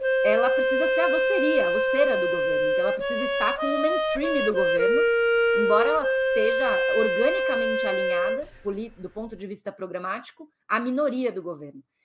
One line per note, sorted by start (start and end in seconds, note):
0.00 2.99 C5
2.99 3.57 C#5
3.57 4.17 D#5
4.21 4.51 C#5
4.53 4.78 C5
4.78 5.98 A#4
6.01 8.41 C5